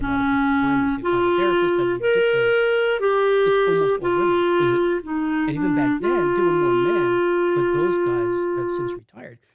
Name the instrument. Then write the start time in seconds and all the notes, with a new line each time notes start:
clarinet
0.01 C#4
1.01 F4
2.00 A#4
3.00 G4
4.00 F4
5.03 D#4
5.52 D4
6.00 F4